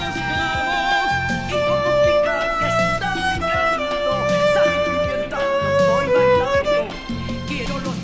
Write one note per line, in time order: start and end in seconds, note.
0.00 1.51 G5
1.51 2.24 D5
2.24 3.00 E5
3.01 3.39 F#5
3.40 3.77 E5
3.77 5.29 D5
5.34 6.07 C#5
6.07 6.44 B4
6.44 6.63 C#5
6.64 6.83 D5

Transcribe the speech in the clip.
esclavos. Y como pica que está picando, sal y pimienta, yo estoy bailando. Quiero los